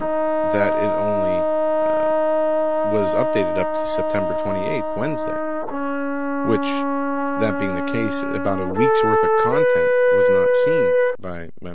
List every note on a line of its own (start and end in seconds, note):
0.00 5.67 D#4
5.70 8.74 C#4
8.74 9.51 A4
9.51 11.13 B4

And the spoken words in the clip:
that it only um, was updated up to September 28th, Wednesday, which that being the case, about a week's worth of content was not seen by, by